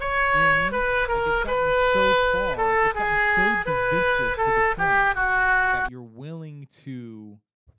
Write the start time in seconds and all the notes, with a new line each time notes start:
0.00 C#5
0.71 B4
1.08 A#4
1.47 B4
2.57 A4
2.94 G#4
3.65 B4
4.37 A4
4.78 G4
5.14 F#4